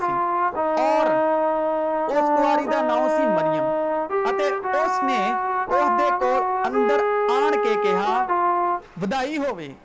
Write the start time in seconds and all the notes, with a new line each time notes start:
0.00 F4
0.55 D#4
2.12 D4
2.67 D#4
4.09 G4
4.62 F#4
5.70 F4
6.20 F#4
6.72 G#4
8.06 F#4
8.28 F4